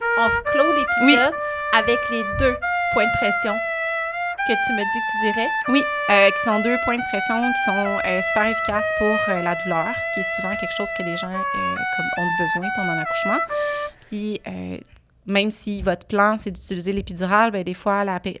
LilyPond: \new Staff \with { instrumentName = "trumpet" } { \time 4/4 \tempo 4 = 138 ais'4 d''4 f''4 d''4~ | d''2 f''2 | e''4. f''8 g''4 a''4~ | a''4 d''2 e''4 |
fis''4 g''4 e''2 | dis''4. e''2~ e''8~ | e''2 cis''4 fis''4 | a''4 fis''4 e''4 d''4 | }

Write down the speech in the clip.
on clôt l'épisode Oui. avec les deux points de pression que tu me dis que tu dirais? Oui, euh, qui sont deux points de pression qui sont euh, super efficaces pour euh, la douleur, ce qui est souvent quelque chose que les gens comme ont besoin pendant l'accouchement. Puis, même si votre plan, c'est d'utiliser l'épidural, bien, des fois, la,